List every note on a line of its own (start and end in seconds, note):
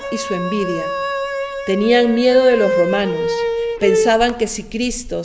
0.00 2.28 C#5
2.28 3.02 C5
3.02 3.78 A#4
3.80 4.18 A4